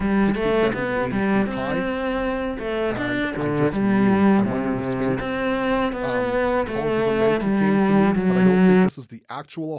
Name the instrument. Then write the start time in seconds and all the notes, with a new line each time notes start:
cello
0.00 G3
0.35 A3
0.73 B3
1.11 G3
1.46 C4
2.59 A3
2.97 D4
3.36 D3
3.72 G3
4.44 C3
5.20 C4
5.92 B3
6.67 A3
7.40 G3
8.15 F#3